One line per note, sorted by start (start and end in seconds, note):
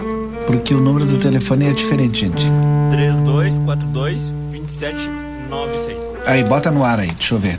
0.00 0.32 A3
0.32 0.65 A#3
0.66 0.97 A3
0.97 1.63 G3
1.66 2.33 A3
2.33 4.83 D3
4.83 5.49 D4
5.49 6.15 A#3
6.16 6.82 B3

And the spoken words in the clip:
porque o número do telefone é diferente, gente. 3242 2796. Aí, bota no ar aí, deixa eu ver.